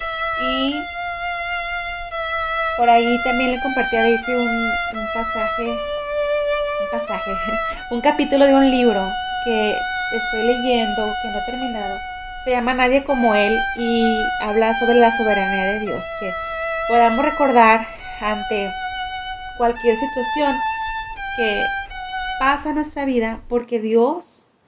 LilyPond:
\new Staff \with { instrumentName = "violin" } { \time 4/4 \tempo 4 = 85 e''4 f''2 e''4 | f''4 g''4 f''4 e''4 | d''2 e''4 fis''4~ | fis''1~ |
fis''2~ fis''8 g''4 fis''8~ | fis''8 g''2 e''4.~ | e''4. fis''2~ fis''8 | a''2 g''4 fis''4 | }